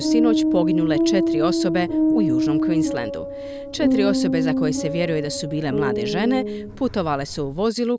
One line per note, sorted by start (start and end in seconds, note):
0.00 0.92 D#4
0.92 1.87 E4
1.89 2.83 D#4
2.83 3.78 C#4
3.81 4.74 C4
4.74 5.69 C#4
5.69 6.65 G#3